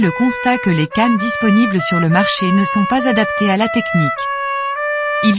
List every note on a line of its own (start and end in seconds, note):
0.01 0.90 B4
0.91 1.17 C#5
1.17 1.77 D5
1.77 2.07 E5
2.10 2.37 D5
2.37 2.96 C#5
2.98 3.57 D5
3.59 4.16 E5
4.16 4.75 C#5
4.75 5.34 D5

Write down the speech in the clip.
le constat que les cannes disponibles sur le marché ne sont pas adaptées à la technique. Il